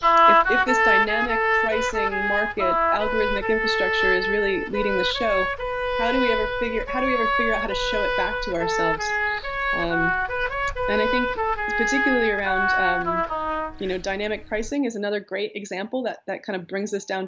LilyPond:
\new Staff \with { instrumentName = "oboe" } { \time 4/4 \tempo 4 = 140 e'4 fis'8 a'4 gis'8 a'4 | b'8 a'8 gis'4 e'4 b'4 | a'2. b'4 | cis''4 b'2. |
cis''2 b'2 | a'4 gis'4 cis''4 fis'4 | b'8 cis''8 b'4. a'8 gis'4~ | gis'4 fis'4. e'8 dis'4 | }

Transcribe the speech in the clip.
if if this dynamic pricing market algorithmic infrastructure is really leading the show, how do we ever figure how do we ever figure out how to show it back to ourselves? Um, and I think particularly around um, you know dynamic pricing is another great example that that kind of brings this down